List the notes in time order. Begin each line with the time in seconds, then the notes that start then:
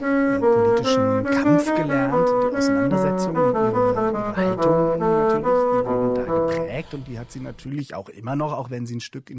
0.00 C#4
0.40 A#3
0.83 C4
1.23 C#4
1.43 D4
1.65 D#4
1.87 C#4
2.09 B3
2.51 C#4
2.90 F#3
3.34 B3
3.52 A3
3.72 B3
3.95 A3
4.12 G#3
4.35 F#3
4.56 E3
4.98 A3
5.42 B3
5.84 B2
6.26 E3